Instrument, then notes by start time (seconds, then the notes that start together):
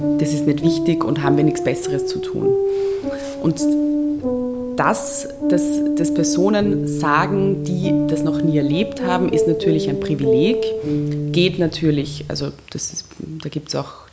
tuba
0.00 D4
0.61 E4
1.22 F4
1.82 F#4
2.41 G4
3.02 C#4
3.58 D4
4.22 B3
4.80 C#4
5.39 D4
6.61 D3
7.83 D4
8.70 C#4
8.99 B3
9.31 A3
9.60 G3
10.22 A3
10.82 D3